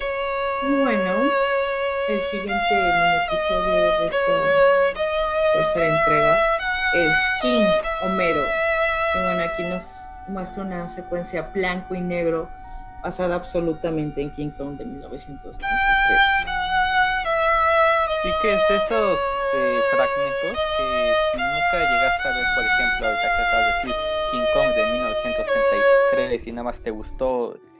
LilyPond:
\new Staff \with { instrumentName = "violin" } { \time 4/4 \tempo 4 = 73 cis''2. f''4 | dis''4 cis''4 dis''4 e''4 | fis''4 dis''8 e''2~ e''8 | fis''1~ |
fis''2. g''4 | fis''4 e''4 dis''4 cis''4~ | cis''4 dis''4 f''4 fis''4 | f''4 dis''2 cis''4 | }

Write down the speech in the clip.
Y bueno, el siguiente mini episodio de esta tercera entrega es King Homero. Y bueno, aquí nos muestra una secuencia blanco y negro basada absolutamente en King Kong de 1933. Sí que es de esos eh, fragmentos que si nunca llegaste a ver, por ejemplo, ahorita que acabas de decir King Kong de 1933 y nada más te gustó